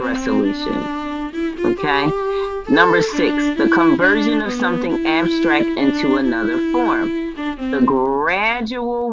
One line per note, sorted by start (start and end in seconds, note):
0.00 0.44 C4
0.44 1.33 D4
1.33 1.55 E4
1.58 1.76 F4
1.76 2.65 G4
2.66 3.11 A4
3.11 3.56 D4
3.56 3.99 E4
3.99 4.43 D4
4.44 4.89 B3
4.89 5.78 E4
5.78 6.22 D4
6.23 7.35 E4
7.36 7.57 D4
7.57 8.01 C4